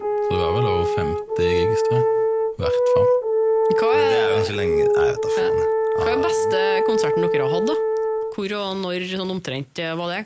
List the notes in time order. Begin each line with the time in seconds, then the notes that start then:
0.00 G#4
1.28 A4
2.60 B4
3.21 A4
4.52 G#4
5.15 A4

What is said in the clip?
Så det var vel over 50 gigs, tror jeg. Hvert fall. Hva Det er jo ikke ganske lenge Jeg vet da faen. Ja. hva er beste konserten dere har hatt? da? Hvor og når sånn omtrent eh, var det?